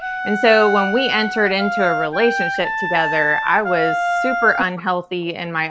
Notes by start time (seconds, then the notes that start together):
0.00 F#5
1.57 F5
2.11 G5
2.62 A5
3.63 F5